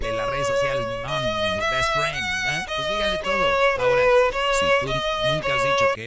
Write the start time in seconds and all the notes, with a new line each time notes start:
0.01 C#5
1.07 D#5
1.60 E5
2.12 F#5
2.67 D#5
3.24 C#5
3.77 B4
4.31 C#5
4.87 D#5
5.42 C#5